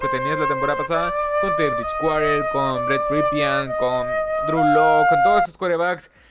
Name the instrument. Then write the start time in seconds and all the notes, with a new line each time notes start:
flute
0.00 C5
0.93 D5
1.82 D#5
2.73 D5
3.65 D#5
4.55 F5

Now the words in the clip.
que tenías la temporada pasada con T. Bridgewater, con Brett Ripien, con Drew Law, con todos estos quarterbacks